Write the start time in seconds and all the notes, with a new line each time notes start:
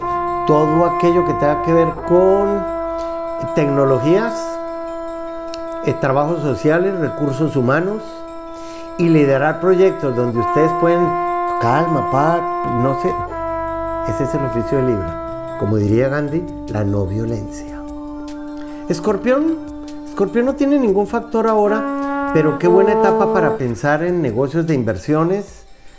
0.00 F4
1.98 E4
10.34 F4
13.29 E4
15.74 D4
21.64 C#4
22.61 A3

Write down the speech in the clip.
todo aquello que tenga que ver con tecnologías, eh, trabajos sociales, recursos humanos y liderar proyectos donde ustedes pueden, calma, paz, no sé, ese es el oficio de Libra. Como diría Gandhi, la no violencia. Escorpión, Escorpión no tiene ningún factor ahora pero qué buena etapa para pensar en negocios de inversiones,